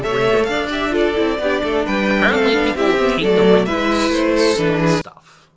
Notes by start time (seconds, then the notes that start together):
0.00 A3 A4 C#5 E5
0.44 D4 D5 F5
0.70 G4 E5
0.90 F4 A4 D5
1.15 C4 E4
1.39 B3 D4 G4
1.63 A3 A4
1.86 G3 B4 G5
2.27 A3 C4 A4 F5
2.52 B3 D4
2.75 C4 E4 G4 E5
2.98 B3
3.20 F#3 A3 A4 D5
3.65 G#3 E4 B4 E5
4.09 A3 C5
4.35 A4
4.56 E3 D4 B4
4.80 G#4